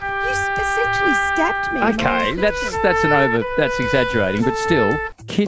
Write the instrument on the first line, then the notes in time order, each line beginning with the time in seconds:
oboe
0.00 G4
1.99 C5
2.36 B4
2.71 A4
3.40 B4
4.41 A4